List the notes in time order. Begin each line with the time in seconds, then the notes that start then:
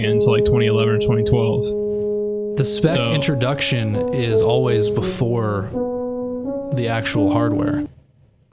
0.00 G#3
2.87 C#4
3.93 B3
4.29 A3
4.64 G#3
5.00 F#3
5.73 B3
6.44 C#4
7.13 D4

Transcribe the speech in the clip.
it until like 2011 or 2012. the spec so- introduction is always before the actual hardware.